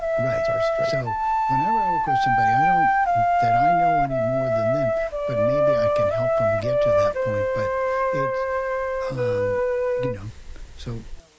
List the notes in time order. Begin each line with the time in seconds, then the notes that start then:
0.00 E5
1.04 A5
2.06 G5
3.05 F5
4.08 E5
5.11 D5
6.10 E5
6.62 D5
7.14 C5
9.15 B4